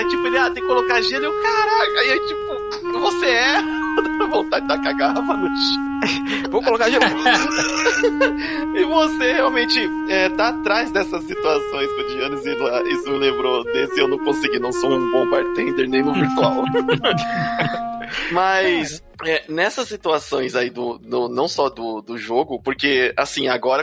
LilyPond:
\new Staff \with { instrumentName = "clarinet" } { \time 4/4 \tempo 4 = 106 f'4 fis'4 gis'2~ | gis'4 f'4 dis'2 | cis'1 | dis'2 d'4 dis'4~ |
dis'1 | gis'2 ais'8 f'8 gis'4 | ais'8 fis'8 dis'8 gis'16 fis'16 f'2 | c'2 ais2 | }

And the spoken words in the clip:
Aí, tipo, ele, ah, tem que colocar gelo. Eu, caraca. Aí, tipo, você é. Dá vontade de tacar a garrafa no chão. Vou colocar gelo. e você realmente é, tá atrás dessas situações cotidianas e lá, isso me lembrou desse eu não consegui, não sou um bom bartender nem no virtual. Mas é, nessas situações aí do, do não só do, do jogo, porque assim, agora